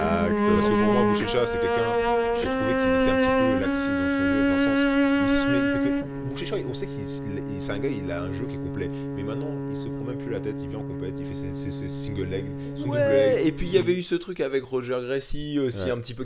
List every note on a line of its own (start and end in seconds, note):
0.00 1.20 G#3
1.22 2.42 A#3
2.44 3.62 C4
3.62 6.02 C#4
6.02 13.82 C#3